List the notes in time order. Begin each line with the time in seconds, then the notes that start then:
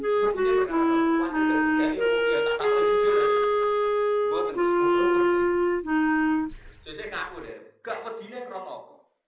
0.00 G#4
0.34 F#4
0.68 E4
1.29 D#4
1.96 A#4
2.60 G#4
4.55 F4
5.83 D#4